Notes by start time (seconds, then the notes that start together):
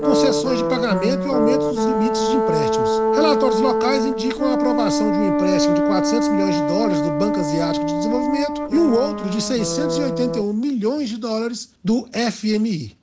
0.00 D3
0.43 E3
0.87 F#3
1.29 D3
1.75 A3
4.36 D4
8.69 G#3
9.55 E3